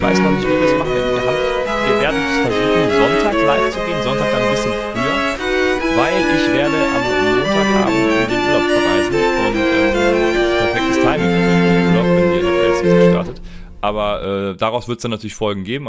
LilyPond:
<<
  \new Staff \with { instrumentName = "violin" } { \time 4/4 \tempo 4 = 145 ais'4 b'4 dis''2 | e''4 fis''4 dis''4 e''4 | cis''4 dis''2. | e''4 fis''4 gis''2 |
a''2 b''4 a''8 g''8 | a''4 ais''4 a''4 g''4 | f''8 g''2~ g''8 f''4~ | f''4 c''4 cis''4 c''4 | }
  \new Staff \with { instrumentName = "violin" } { \time 4/4 fis'2 b'2~ | b'4 ais'4 gis'2 | cis''4 c''2. | cis''4 b'2. |
cis''4 d''2 cis''4 | d''2 a'8 ais'8 c''4~ | c''4 d''4 c''8 g'8 a'4~ | a'2 ais'4 a'4 | }
  \new Staff \with { instrumentName = "viola" } { \time 4/4 cis'4 dis'4 fis'2 | gis'4 cis'4 dis'4 cis'8 dis'8 | e'8 fis'8 gis'2.~ | gis'4 fis'4 e'2~ |
e'4 fis'4 g'8 fis'8 e'4 | f'2. e'4 | f'2 e'4 c'4~ | c'4 f'2. | }
  \new Staff \with { instrumentName = "cello" } { \time 4/4 fis4 dis8 cis8 b,4 ais4 | gis4 ais4 c'4 cis'4 | a4 gis2. | cis'4 dis'4 e'4 d'4 |
cis'4 d'4 g4 a4 | d'2 c'4 ais4 | a4 ais4 c'4 f4~ | f2 ais4 f4 | }
>>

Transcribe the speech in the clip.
weiß noch nicht, wie wir es machen werden. Wir haben, wir werden es versuchen, Sonntag live zu gehen, Sonntag dann ein bisschen früher, weil ich werde am Montagabend in den Urlaub verreisen und ähm, perfektes Timing natürlich für den Urlaub, wenn die NFL-Season startet. Aber äh, daraus wird es dann natürlich Folgen geben.